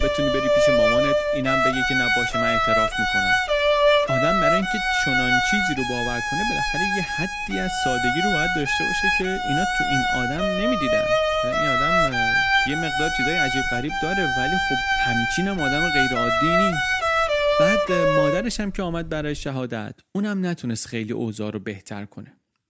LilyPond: \new Staff \with { instrumentName = "violin" } { \time 4/4 \tempo 4 = 104 d''2~ d''8 e''8 fis''4 | e''4 fis''4 d''4 e''4 | fis''2 gis''2~ | gis''4 fis''2 gis''4 |
fis''2 dis''2 | e''4 g''4 fis''2 | g''2. fis''4 | e''4 fis''8 e''8 d''4 cis''4 | }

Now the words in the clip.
بتونی بری پیش مامانت اینم بگه که نباشه من اعتراف می‌کنم. آدم برای اینکه چنان چیزی رو باور کنه بالاخره یه حدی از سادگی رو باید داشته باشه که اینا تو این آدم نمی‌دیدن. این آدم یه مقدار چیزای عجیب غریب داره ولی خب همچین هم آدم غیر عادی نیست. بعد مادرش هم که آمد برای شهادت اونم نتونست خیلی اوضاع رو بهتر کنه.